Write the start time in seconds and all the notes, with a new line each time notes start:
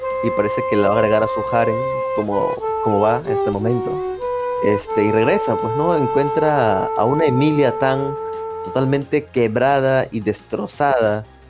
0.00 C5
2.29 B4
2.57 A4
3.22 G4
3.55 F#4
4.17 B4
4.84 A4